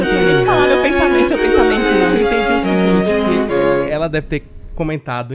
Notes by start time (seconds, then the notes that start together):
0.00 D#4 F#4 A#4 F#5
0.23 C#4
0.44 B3 D#5 G#5
0.88 C#4 F4 C#5
1.09 B4
1.30 D#4 F#4 A#4 F#5
1.74 C4 D#4 G#4
2.17 C#4 F5
2.62 F#3 A#4 D#5
3.05 G#3 C4 G#4
3.28 F#4
3.47 C#3 G#3 F4 C#5